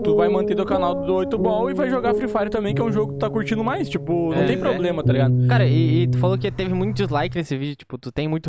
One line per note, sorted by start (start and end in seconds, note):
0.00 0.67 G#3
0.69 1.35 C#4
1.37 2.03 F#3
2.03 2.68 G#3
2.68 4.35 C#3
4.35 5.02 F#3
5.04 6.37 B2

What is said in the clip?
Tu vai manter teu canal do 8 ball e vai jogar Free Fire também, que é um jogo que tu tá curtindo mais. Tipo, não É, tem é. problema, tá ligado? Cara, e, e tu falou que teve muito dislike nesse vídeo, tipo, tu tem muito